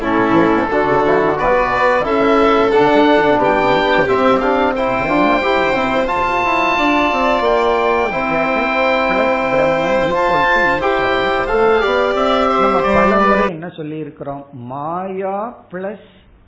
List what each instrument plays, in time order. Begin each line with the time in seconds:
0.00 bassoon A2, trombone C#4, violin E4, oboe A4
0.70 bassoon D3, trombone D4, violin F#4
1.05 trombone E4
1.35 bassoon B3, trombone F#4, violin B4, oboe D5
2.02 bassoon C#4, trombone E4, violin A4, oboe E5
2.71 trombone D4, bassoon D4, oboe F#5
3.37 bassoon B3, violin G4, oboe G5
4.07 trombone C4, bassoon C4, oboe E5
4.39 trombone D4, oboe F5
4.76 trombone E4, violin C5, oboe G5
5.07 bassoon D4, trombone F4
5.41 bassoon E4, trombone G4
5.74 bassoon C4, trombone E4
6.06 trombone F4, bassoon F4, oboe A5
6.45 bassoon E4
6.77 bassoon D4, violin D5
7.12 bassoon C4
7.40 bassoon A#3, oboe G5
8.11 bassoon C4, trombone E4, violin C5
10.10 trombone F4, bassoon F4, oboe A5
10.80 bassoon E4, trombone G4, oboe G5
11.46 bassoon A3, trombone A4, oboe F5
11.80 bassoon B3, trombone G4, violin D5
12.13 bassoon C4, oboe E5
12.48 violin C5
12.82 bassoon G3, oboe D5
13.19 violin B4